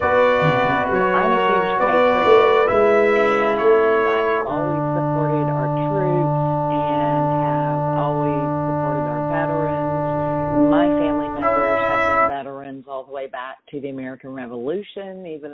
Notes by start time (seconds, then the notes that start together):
0.00 B3 F#4 B4 D5
0.89 F#3 C#5
1.33 A#4
1.79 B3 B4 D5
2.24 A3
2.66 G#3 E4 E5
3.57 A3 A4 C#5
4.45 D3 D4 F#5
10.52 D4
11.41 C#4 E4 E5